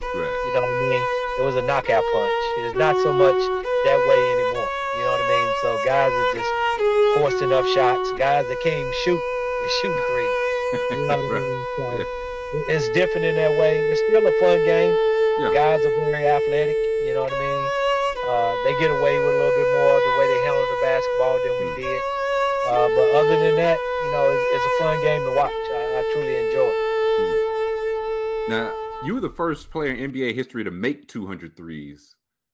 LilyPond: \new Staff \with { instrumentName = "violin" } { \time 4/4 \tempo 4 = 66 b'2 ais'4 fis'4 | b'4 cis''4. b'8 ais'8 gis'8 | fis'4 b'2.~ | b'2 a'2~ |
a'2. cis''4 | b'1 | cis''4 a'4 b'2 | a'1 | }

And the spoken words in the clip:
Right. You know what I mean? It was a knockout punch. It's not so much that way anymore. You know what I mean? So guys are just hoisting up shots. Guys that can't even shoot is shooting three. You know what I mean? So Yeah. it's different in that way. It's still a fun game. Yeah. Guys are very athletic. You know what I mean? Uh, they get away with a little bit more the way they handle the basketball than we Mm. did. Uh, but other than that, you know, it's, it's a fun game to watch. I, I truly enjoy it. Hmm. Now, you were the first player in NBA history to make 200 threes